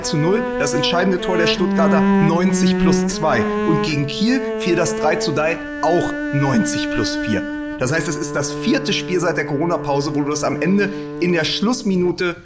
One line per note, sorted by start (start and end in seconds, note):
0.00 1.17 B3
1.17 1.56 A3
1.56 2.31 G3
2.31 3.09 F#3
3.11 3.89 G#3
3.91 5.45 A3
5.45 7.79 D4
7.81 12.10 D3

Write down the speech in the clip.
zu 0, das entscheidende Tor der Stuttgarter 90 plus 2. Und gegen Kiel fiel das 3 zu 3 auch 90 plus 4. Das heißt, es ist das vierte Spiel seit der Corona-Pause, wo du das am Ende in der Schlussminute